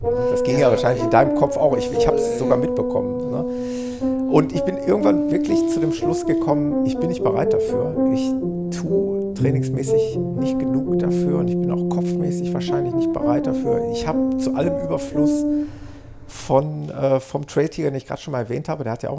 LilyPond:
\new Staff \with { instrumentName = "tuba" } { \time 4/4 \tempo 4 = 123 b2 e'8 d'8 cis'8 b8 | ais4 b2.~ | b16 c'4 cis'4 d'4 e'8.~ | e'16 f'8 e'8 d'8 c'8 b8 g8 a8 b16~ |
b16 c'4 f4 g4 c8.~ | c16 a8 f8 c'4 f4.~ f16~ | f2 f'8 e'8 d'8 c'8 | ais4 c'4 cis'4 d'4 | }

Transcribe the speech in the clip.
Das ging ja, ja wahrscheinlich ey, in deinem Kopf auch. Ich, ich habe es sogar mitbekommen. Ne? Und ich bin irgendwann wirklich zu dem Schluss gekommen, ich bin nicht bereit dafür. Ich tue trainingsmäßig nicht genug dafür und ich bin auch kopfmäßig wahrscheinlich nicht bereit dafür. Ich habe zu allem Überfluss von, äh, vom Trail-Tiger, den ich gerade schon mal erwähnt habe, der hat ja auch